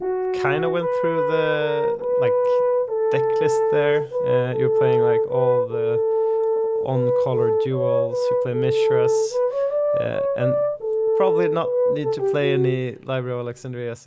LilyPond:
\new Staff \with { instrumentName = "horn" } { \time 4/4 \tempo 4 = 150 fis'2 b'2 | ais'4 b'2~ b'16 a'8.~ | a'2~ a'16 b'4 a'8.~ | a'4~ a'16 b'4 a'4.~ a'16~ |
a'4~ a'16 b'4 a'4 cis''8.~ | cis''16 b'4 a'2 b'8 cis''16~ | cis''16 d''4 cis''8. d''4 a'4~ | a'4 b'4 a'8 g'8 fis'4 | }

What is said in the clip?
kind of went through the like deck list there. Uh, you're playing like all the on-color duels. You play Mishras, uh, and probably not need to play any Library of Alexandrias